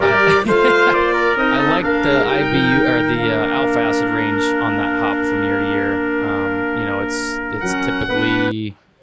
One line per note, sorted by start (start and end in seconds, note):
0.00 0.45 G3
0.00 0.45 G4
0.00 0.44 A#4
0.00 0.46 D5
0.46 0.92 A3
0.46 1.35 F4
0.46 1.13 C5
0.46 0.93 F5
0.92 1.36 A#3
0.92 1.37 D5
1.13 1.58 A#4
1.35 1.81 C4
1.35 1.79 D#4
1.35 1.82 D#5
1.58 1.81 A4
1.79 2.06 A#3
1.79 2.24 D4
1.79 8.07 A#4
1.79 2.27 F5
2.06 2.26 G#3
2.26 2.49 G3
2.26 3.17 D#4
2.26 3.17 G5
2.51 2.71 F3
2.71 3.15 D#3
3.15 7.58 A#3
3.15 7.61 D4
3.15 7.59 F5
7.59 8.07 F#3
7.59 8.07 C#4
7.59 8.50 F#5
8.08 8.51 B3
8.08 8.51 D4
8.08 8.51 B4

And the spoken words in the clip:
I, I like the IBU or the uh, alpha acid range on that hop from year to year. Um, you know, it's it's typically